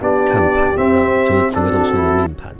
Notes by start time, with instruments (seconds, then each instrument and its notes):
0.00 tuba B3, trombone D4, horn G4, trumpet D5
0.76 trombone C4, tuba C4, trumpet E5
1.53 trombone D4, horn F#4, trumpet A4
1.92 trombone E4